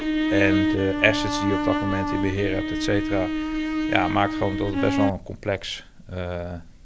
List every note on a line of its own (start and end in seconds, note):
0.00 0.76 D#4
0.76 2.34 D4
2.36 4.73 D#4
4.73 5.10 C#4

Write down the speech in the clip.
en de assets die je op dat moment in beheer hebt, et cetera. Ja, maakt gewoon dat het best wel een complex uh,